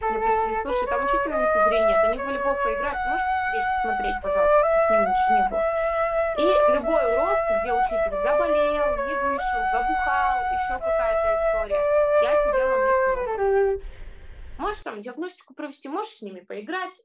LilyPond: \new Staff \with { instrumentName = "flute" } { \time 4/4 \tempo 4 = 139 a'4. b'8 cis''4 dis''4 | e''4 cis''4.~ cis''16 fis''4~ fis''16~ | fis''4.~ fis''16 d''4 e''4 fis''16~ | fis''8. e''2 d''4 e''16~ |
e''4.~ e''16 fis''8 e''8 d''4~ d''16~ | d''8. cis''4 fis''2~ fis''16~ | fis''4 e''2 d''4~ | d''4 c''4. b'16 a'16 g'4 | }